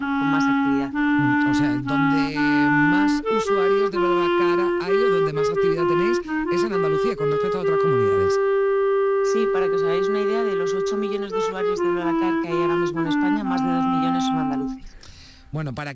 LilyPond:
\new Staff \with { instrumentName = "clarinet" } { \time 4/4 \tempo 4 = 130 cis'2 d'2 | cis'4 d'2 a'8 g'8~ | g'8 f'2 g'4 gis'8 | g'8 f'4 dis'8 f'8 g'4 gis'8~ |
gis'8 g'2.~ g'8~ | g'1~ | g'8 a'8 gis'8 f'8 e'4 f'4 | e'16 d'8. c'2. | }